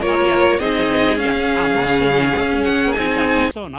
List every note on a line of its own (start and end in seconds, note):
0.00 0.59 A#3
0.00 0.59 F4
0.00 0.59 A#4
0.00 0.59 C#5
0.59 1.17 C4
0.59 1.18 D#4
0.59 3.51 G#4
0.59 1.18 D#5
1.17 1.74 C#4
1.17 2.94 C#4
1.17 2.64 F5
1.74 2.33 C#3
2.37 2.96 C#4
2.64 2.92 F#5
2.92 3.51 C4
2.92 3.51 D#4
2.92 3.50 G#5